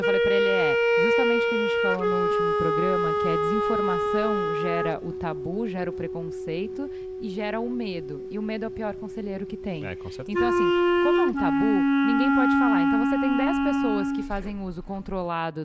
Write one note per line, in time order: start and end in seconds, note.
0.00 1.97 A#4
1.99 4.93 G#4
4.93 10.32 F#4
10.32 11.31 F4
11.32 14.28 C#4